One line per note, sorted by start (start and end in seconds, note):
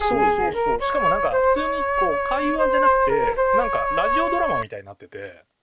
0.00 0.52 G#4
0.53 0.79 A#4
0.79 1.31 C#5
1.31 1.55 C5
1.55 2.58 C#5
2.58 3.09 C5
3.09 3.35 A#4
3.36 3.60 C5
3.60 4.62 C#5